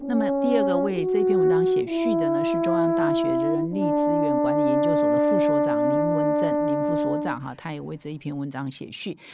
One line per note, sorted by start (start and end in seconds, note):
0.00 0.92 C#4
0.94 1.86 F#4
1.86 3.70 E4
3.70 7.40 D4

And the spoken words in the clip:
那么第二个为这篇文章写序的呢，是中央大学人力资源管理研究所的。副所长林文正，林副所长哈，他也为这一篇文章写序。